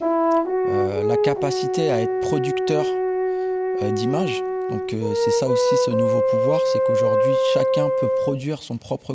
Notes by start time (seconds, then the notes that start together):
0.00 E4
0.45 F#4
0.92 G#4
1.36 F#4
5.01 A#4
5.45 B4
5.90 C5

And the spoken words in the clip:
la capacité à être producteur euh, d'images. Donc euh, c'est ça aussi ce nouveau pouvoir, c'est qu'aujourd'hui chacun peut produire son propre